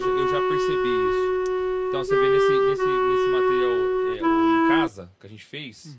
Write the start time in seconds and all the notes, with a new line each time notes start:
0.00 F#4
2.07 G4
2.76 F#4
4.20 E4